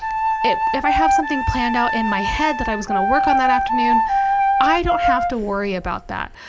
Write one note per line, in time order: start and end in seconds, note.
0.00 0.82 A5
0.83 1.21 G5
1.21 2.86 A5
2.87 3.67 G5
3.67 4.08 A5
4.08 4.80 G5
4.83 5.35 F5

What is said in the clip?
it, if I have something planned out in my head that I was going to work on that afternoon, I don't have to worry about that.